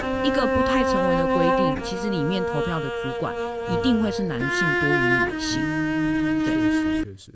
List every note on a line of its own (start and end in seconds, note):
0.00 1.76 C4
1.77 4.40 A#3
4.40 5.28 F4
5.29 7.03 D#4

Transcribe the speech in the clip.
一个不太成文的规定，其实里面投票的主管一定会是男性多于女性。嗯嗯嗯，确实确实。